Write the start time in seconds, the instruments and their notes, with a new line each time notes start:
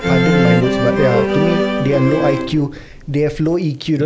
0.00 cello F3, viola C4, violin A4 F5
0.61 cello G3, violin G4 D5
0.95 viola B3, violin C5
1.11 viola A3
1.26 viola B3, violin D5
1.90 cello C3, viola E4, violin C5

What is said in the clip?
Pardon my words, but yeah, to me they are low IQ. They have low EQ.